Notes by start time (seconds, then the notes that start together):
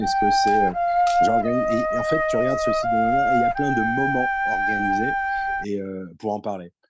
0.00 G5
0.73 F5
1.42 D#5
2.82 F5
3.54 G5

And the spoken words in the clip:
Est-ce que c'est euh, et, en fait, tu regardes sur le site de Moment et il y a plein de moments organisés et euh, pour en parler.